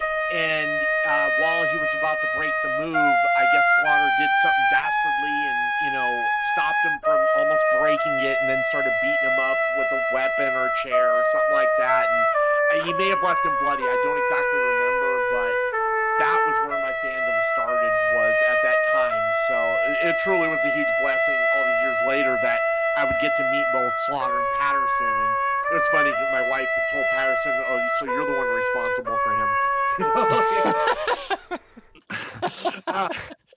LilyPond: \new Staff \with { instrumentName = "trumpet" } { \time 4/4 \tempo 4 = 62 dis''2. f''4 | g''4 gis''2~ gis''16 dis''8.~ | dis''16 e''2. dis''8.~ | dis''16 e''8 d''8 cis''4 b'4.~ b'16~ |
b'16 a'4 e''4 dis''4. e''16~ | e''1~ | e''4 cis''4. d''8 e''4~ | e''4 b'4 cis''4 a'4 | }